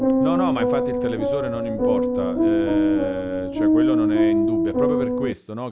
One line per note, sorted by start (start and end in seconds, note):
0.00 0.56 C4
0.56 1.15 B3
1.18 1.77 C#4
1.78 2.35 B3
2.35 2.65 E4
2.66 2.96 D#4
2.96 3.55 C#4
3.55 4.13 D#4
4.13 4.73 E4
4.74 5.32 B3